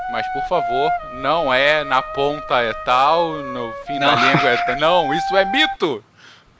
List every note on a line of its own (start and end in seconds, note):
0.00 0.48 F#5
0.52 0.97 F5
0.97 2.88 D#5
2.89 3.84 C#5
3.85 4.81 F5
4.81 5.76 G5